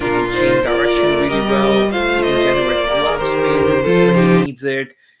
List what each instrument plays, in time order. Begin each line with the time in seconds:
0.00 cello A#2, viola D4, violin F4 A#4
0.32 viola D#4, violin C5
0.62 cello A#3, viola F4, violin A#4 D5
0.99 cello A3
1.29 cello G3, viola G4, violin D#5
1.91 cello A3, viola F4, violin C5 F5
2.22 violin D#5
2.53 cello A#3, violin D5
2.89 viola G4, violin A#4
3.04 viola G#4
3.18 cello D#3, viola G4, violin C5
3.82 cello F3, viola F4, violin A4
4.13 viola D#4, violin G4